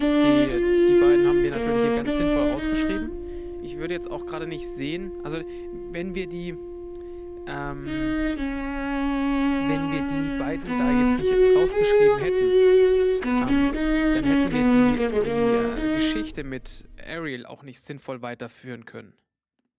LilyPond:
\new Staff \with { instrumentName = "viola" } { \time 4/4 \tempo 4 = 118 d'4 f'2 ais4 | d'4 dis'4 f'2~ | f'1~ | f'2.~ f'8 dis'8~ |
dis'8 cis'2.~ cis'8~ | cis'4 b4 fis'4 gis'4 | fis'2 b8 cis'8 dis'4 | cis'8 b4 ais16 gis16 ais4 dis'4 | }